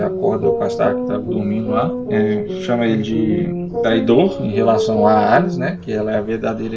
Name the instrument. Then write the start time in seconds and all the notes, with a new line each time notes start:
tuba
0.00 F#3
0.42 A#3
0.82 B3
1.26 F#3
1.65 B3
2.06 G#3
2.47 F#3
2.88 C#3
3.11 D#3
3.28 F3
3.73 A#3
3.90 C4
4.10 C#4
4.51 G3
4.72 A3
4.94 A#3
5.33 F3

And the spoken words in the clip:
acorda o Karstark que estava dormindo lá, é, chama ele de traidor em relação a Alice, né, que ela é a verdadeira